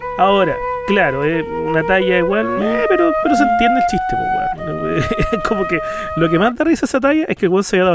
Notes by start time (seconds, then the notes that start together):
0.00 B4
1.31 A#4
1.98 B4
2.29 C#5
2.61 D#5
3.24 F5
3.89 F#5
4.56 D#5